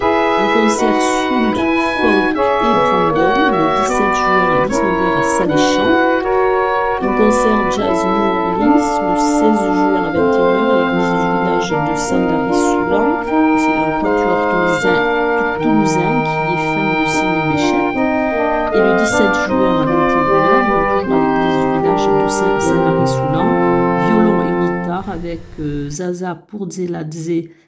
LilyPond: <<
  \new Staff \with { instrumentName = "oboe" } { \time 4/4 \tempo 4 = 77 e''4 fis''4 gis''4 e''4 | fis''8 e''8 d''4 cis''4 fis''4 | cis''4 d''4 e''4 f''4~ | f''1~ |
f''4 g''4 f''2 | g''1 | f''4 dis''8 d''4. c''4 | ais'2 a'2 | }
  \new Staff \with { instrumentName = "saxophone" } { \time 4/4 b'2. cis''4~ | cis''4 b'4 ais'4 b'4 | ais'4 b'4 a'2~ | a'4 c''4 a'4 ais'4~ |
ais'2 c''4 ais'4~ | ais'2. dis''4~ | dis''8 d''8 c''4. b'8 g'4~ | g'2 f'2 | }
  \new Staff \with { instrumentName = "saxophone" } { \time 4/4 gis'4 fis'4 e'8 fis'8 gis'4 | fis'2 e'4 fis'4~ | fis'2 e'4 d'4~ | d'4 c'2 d'8 dis'8 |
f'8 d'8 dis'2 d'4 | dis'2~ dis'8 f'8 dis'8 d'8 | c'8 d'8 dis'8 f'8 g'4 dis'4 | d'4 c'2. | }
  \new Staff \with { instrumentName = "tuba" } { \time 4/4 e'4 dis'4 e'8 dis'8 cis'8 b8 | ais4 b4 cis'4 d'8 e'8 | fis'4 b4 cis'4 d'4~ | d'4 a4 f4 ais8 c'8 |
d'8 ais8 dis'4 gis4 ais4 | dis2 dis'8 d'8 c'8 ais8 | a8 b8 c'4 g4 c'4 | g4 e8 c8 f2 | }
>>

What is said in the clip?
Un concert soul, folk et brandon le 17 juin à 19h à Saléchamps. Un concert jazz New Orleans le 16 juin à 21h à l'église du village de Saint-Lary-Soulan. Et c'est un quatuor toulousain, toulousain qui est fan de ciné Béchette. Et le 17 juin à 21h, donc toujours à l'église du village de Saint-Lary-Soulan, violon et guitare avec euh, Zaza Purzeladze